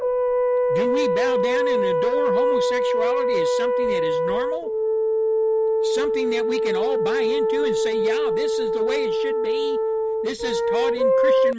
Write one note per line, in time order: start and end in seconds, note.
0.00 4.62 B4
4.63 10.39 A4
10.39 10.97 A#4
10.97 11.53 C5